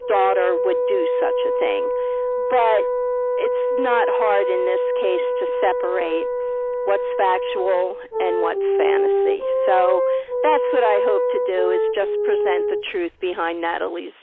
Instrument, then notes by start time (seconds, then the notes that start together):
horn
0.00 B4
8.11 A4
8.53 G4
9.39 C5
10.28 B4
11.54 A4
11.98 G#4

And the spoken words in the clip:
daughter would do such a thing. But it's not hard in this case to separate what's factual and what's fantasy. So that's what I hope to do is just present the truth behind Natalie's